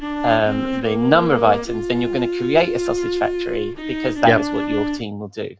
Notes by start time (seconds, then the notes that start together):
0.00 D4
0.45 C4
0.82 A#3
1.66 F4
3.77 D#4
4.15 D4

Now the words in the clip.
um, the number of items, then you're going to create a sausage factory because that is Yep. what your team will do.